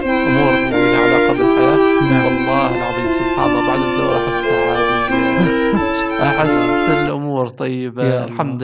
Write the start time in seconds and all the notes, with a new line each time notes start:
0.00 C4 E4 C5 G5
0.70 D4 F4 A#4 F5
1.33 E4 G4 G5
1.40 E4
2.04 C4 C5
2.69 F4 A5
2.75 F4
3.03 E4
3.40 D4 D5
3.74 C4
4.09 A#3 G5
4.42 A3 C5
4.74 A#3 D5
5.07 C4 E4 C5
5.45 A#4
5.75 C#4 A4 A5
6.09 G5
6.43 D4 F4 F5